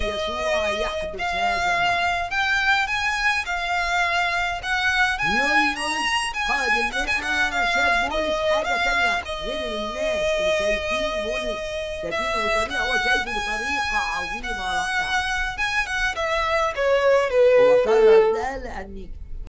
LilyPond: \new Staff \with { instrumentName = "violin" } { \time 4/4 \tempo 4 = 104 dis''2 f''2 | g''4 gis''4 f''2 | fis''4 gis''4 ais''4 gis''4 | fis''16 gis''16 fis''8 f''4 dis''4 f''4 |
dis''1~ | dis''4 e''4 fis''4 gis''4~ | gis''4 fis''2 gis''8 fis''8 | e''4 cis''4 b'4 a'4 | }